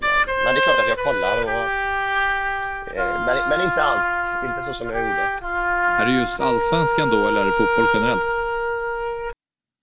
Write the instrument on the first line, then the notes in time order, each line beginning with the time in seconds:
oboe
0.01 D5
0.26 C5
0.96 B4
1.46 G4
2.96 F4
4.92 G4
5.41 F4
6.39 A#4